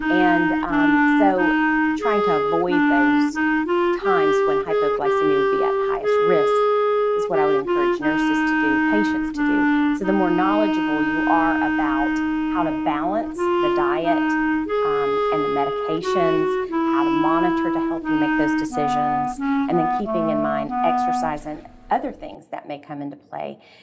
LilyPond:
\new Staff \with { instrumentName = "clarinet" } { \time 4/4 \tempo 4 = 90 dis'4 d'4 dis'4 gis'4 | d'4 dis'8 f'8 g'4 gis'8 g'8~ | g'4 gis'2 g'8 f'8 | dis'2 d'4 dis'4~ |
dis'1 | f'4 dis'4 gis'2 | fis'4 e'2 dis'4 | b4 cis'8 b8 a4 b4 | }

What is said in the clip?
And um, so, trying to avoid those times when hypoglycemia would be at highest risk is what I would encourage nurses to do, patients to do. So the more knowledgeable you are about how to balance the diet um, and the medications, how to monitor to help you make those decisions, and then keeping in mind exercise and other things that may come into play